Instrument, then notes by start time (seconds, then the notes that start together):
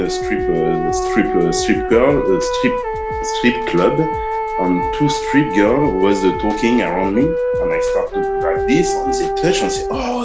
flute
0.00 F#4
1.90 B4
2.83 A4
7.12 B4
8.10 G4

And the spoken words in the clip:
a strip, uh, strip, uh, strip girl, uh, strip, strip club, and two strip girl was uh, talking around me, and I started like this, and they touch and say, "Oh,